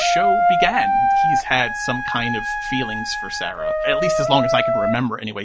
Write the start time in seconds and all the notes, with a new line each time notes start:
0.00 F5
0.72 G5
1.43 G#5
3.56 D#5
4.25 E5